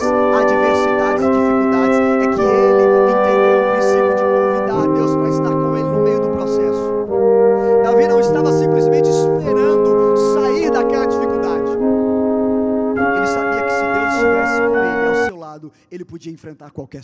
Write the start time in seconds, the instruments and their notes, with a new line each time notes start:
0.00 tuba B3, trombone D4, horn G4, trumpet D5
1.17 tuba C4, trombone C4, trumpet E5
2.36 tuba G3, trombone B3, trumpet D5
4.71 tuba D#3, trombone C4, trumpet D#5
5.90 tuba G#3, horn G#4
7.06 tuba G3, trombone A#3, horn A#4
8.25 tuba D#3, horn G4
9.41 tuba G#3, trombone C4, horn G#4
10.61 tuba A#3, trombone C#4
11.78 tuba C4, trombone D#4
12.95 trombone C#4, tuba C#4, trumpet F5
14.13 tuba A#3, horn A#4
14.73 trumpet F#5